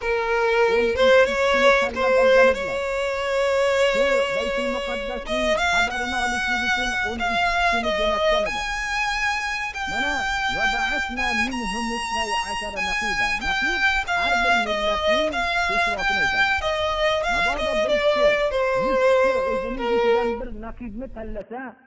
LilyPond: \new Staff \with { instrumentName = "violin" } { \time 4/4 \tempo 4 = 94 ais'4. c''8 cis''4 c''4 | cis''1~ | cis''16 dis''8 f''8 fis''2 f''8.~ | f''16 dis''4 gis''2 g''8.~ |
g''4. gis''8 ais''2 | gis''4 g''4 f''4 dis''4 | f''4 g''4 dis''4 f''8 dis''8 | d''4 c''2 ais'4 | }